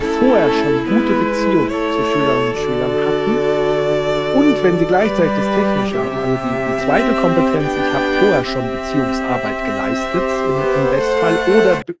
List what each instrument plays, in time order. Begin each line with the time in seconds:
0.00 cello A3, viola C#4, violin E4 A4
0.85 cello G#3, viola B3, violin B4
1.28 viola E4
1.68 cello A3, violin A4 C#5
2.53 cello D3, viola F#4, violin D5
5.02 cello G3, viola G4, violin B4
5.92 cello C3, violin G4 E5
6.78 viola C4, cello C4
7.59 cello B3, viola D4, violin G5
8.42 cello C4, viola C4, violin E5
10.11 viola G4, violin C5
10.58 cello B3
10.96 cello A3, viola A4, violin F#5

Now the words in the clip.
vorher schon gute Beziehungen zu Schülerinnen und Schülern hatten. Und wenn sie gleichzeitig das Technische haben, also die, die zweite Kompetenz, ich habe vorher schon Beziehungsarbeit geleistet im, im Bestfall oder